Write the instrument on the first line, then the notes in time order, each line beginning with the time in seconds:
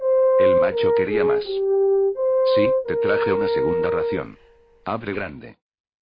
horn
0.00 C5
0.71 A#4
1.07 G#4
1.44 G4
2.15 C5
2.85 A#4